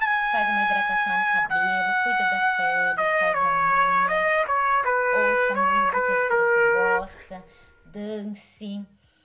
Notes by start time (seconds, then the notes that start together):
0.00 G#5
1.49 F#5
2.97 D#5
3.34 C#5
4.08 D#5
4.47 C#5
4.84 B4
5.55 C#5
5.93 B4
6.29 A#4